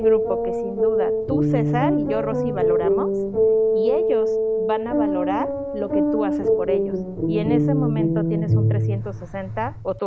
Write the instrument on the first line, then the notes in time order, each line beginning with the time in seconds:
tuba
0.00 A3
0.25 A#3
0.76 A3
1.28 D3
1.79 D4
2.05 C#4
2.31 B3
2.57 A3
2.81 G3
3.33 A3
4.90 D4
5.37 C#4
5.90 D4
6.43 A3
6.66 G3
6.90 F#3
7.18 E3
7.44 D3
7.95 E3
8.48 A2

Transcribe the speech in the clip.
grupo que sin duda tú, César, y yo, Rosy, valoramos, y ellos van a valorar lo que tú haces por ellos. Y en ese momento tienes un 360 o tu